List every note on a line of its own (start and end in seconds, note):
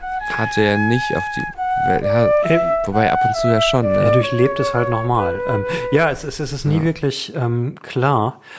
0.00 0.19 F#5
0.19 1.54 G#5
1.55 1.99 F#5
2.01 2.43 D5
2.43 2.87 E5
2.91 3.33 F#5
3.33 3.78 E5
3.81 4.21 D5
4.21 5.10 C#5
5.16 6.05 B4